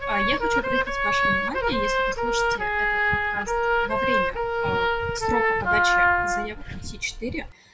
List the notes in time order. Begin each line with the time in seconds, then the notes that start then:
0.00 C#5
0.40 A#4
0.62 C5
0.85 C#5
1.54 C5
1.61 A#4
1.71 C5
2.16 A#4
2.58 G#4
3.46 A#4
3.88 C5
4.35 A#4
5.20 A4
5.64 F4